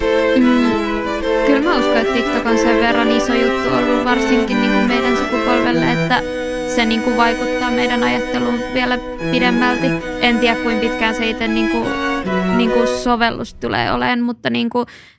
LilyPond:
<<
  \new Staff \with { instrumentName = "violin" } { \time 4/4 \tempo 4 = 147 c''4 e''4. d''8 c''4 | d''4 e''4 c''4 d''4 | e''2 fis''4 g''4 | e''2 g''4 fis''4~ |
fis''1~ | fis''2~ fis''8 gis''4.~ | gis''8 fis''2.~ fis''8 | gis''4 fis''4 e''4 dis''4 | }
  \new Staff \with { instrumentName = "violin" } { \time 4/4 a'4 b'8 a'8 b'4 a'4 | g'2 a'4 g'4~ | g'2 a'4 b'4 | g'4 c''4 b'2~ |
b'1~ | b'1~ | b'1~ | b'4 cis''4 b'8 ais'8 b'4 | }
  \new Staff \with { instrumentName = "viola" } { \time 4/4 e'1 | d'4 c'8 d'8 e'4 d'4 | c'4 d'4 c'4 d'4 | c'8 d'8 e'2 dis'4~ |
dis'1~ | dis'2~ dis'8 e'4.~ | e'8 dis'2.~ dis'8 | e'4 cis'4 fis'2 | }
  \new Staff \with { instrumentName = "cello" } { \time 4/4 a4 gis2 a4 | b4 c'8 b8 a4 b4 | c'4 b4 a4 g4 | c'8 b8 a4 e4 b4~ |
b1~ | b2~ b8 e8 fis8 gis8 | e8 b2.~ b8 | e'4 ais4 fis4 b4 | }
>>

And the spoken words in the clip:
Mm, kyllä mä uskon, että TikTok on sen verran iso juttu ollut varsinkin niin kuin meidän sukupolvelle, että se niin kuin vaikuttaa meidän ajatteluun vielä pidemmälti. En tiedä, kuin pitkään se itse niin kuin niin kuin sovellus tulee olemaan, mutta niin kuin